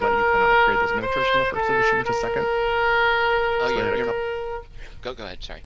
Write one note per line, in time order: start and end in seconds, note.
0.00 1.02 A#4
1.02 1.53 C5
1.54 2.05 A4
2.05 4.63 A#4